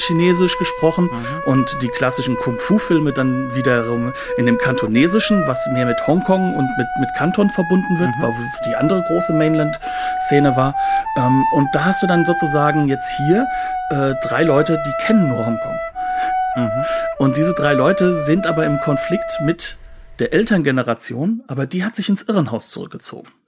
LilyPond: \new Staff \with { instrumentName = "flute" } { \time 4/4 \tempo 4 = 98 b'2 cis''4 b'4~ | b'4 cis''2 b'4 | cis''8 dis''8 e''4 fis''2 | gis''2 e''2 |
fis''4. g''8 a''4 g''4~ | g''4 fis''2 e''4~ | e''2 fis''4 e''4 | d''2 e''2 | }